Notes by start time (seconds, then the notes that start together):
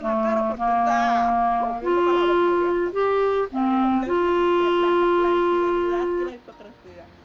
0.00 A3
0.57 A#3
1.82 F4
2.92 G4
3.51 C4
4.06 F4